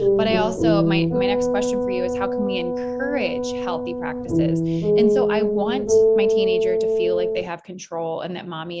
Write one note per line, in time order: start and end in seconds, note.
0.00 0.27 G3
0.31 0.57 F#3
0.59 1.10 E3
1.10 4.29 B3
4.29 4.81 E3
4.81 5.86 G#3
5.86 7.46 A3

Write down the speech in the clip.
but I also my my next question for you is how can we encourage healthy practices? And so I want my teenager to feel like they have control and that mommy